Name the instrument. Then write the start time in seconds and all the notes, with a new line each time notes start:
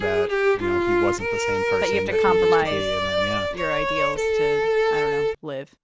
violin
0.00 G#4
0.29 G4
0.59 F4
1.19 A#4
2.11 A4
2.65 D5
3.57 C#5
4.16 A4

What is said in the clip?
that you know he wasn't the same person that you have to used compromise. be, and then yeah your ideals to I don't know, live.